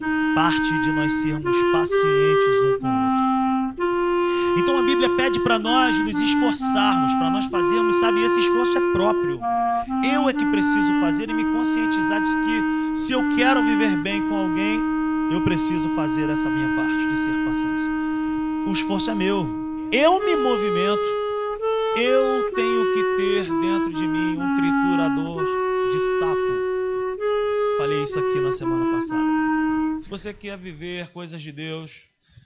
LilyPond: \new Staff \with { instrumentName = "clarinet" } { \time 4/4 \tempo 4 = 64 dis'4. f'8 g'4 c'4 | f'2 dis'8 d'8 c'4 | f'2 ais8 c'8 d'4 | dis'2 d'4 dis'4~ |
dis'1~ | dis'4. gis'4. a'8 gis'8 | fis'4 e'8 dis'8 cis'4 fis'4~ | fis'4 gis'4 fis'8 e'8 dis'4 | }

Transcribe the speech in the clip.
parte de nós sermos pacientes um com o outro. Então a Bíblia pede para nós nos esforçarmos, para nós fazermos, sabe, esse esforço é próprio. Eu é que preciso fazer e me conscientizar de que se eu quero viver bem com alguém, eu preciso fazer essa minha parte de ser paciência. O esforço é meu. Eu me movimento. Eu tenho que ter dentro de mim um triturador de sapo. Falei isso aqui na semana passada. Se você quer viver coisas de Deus,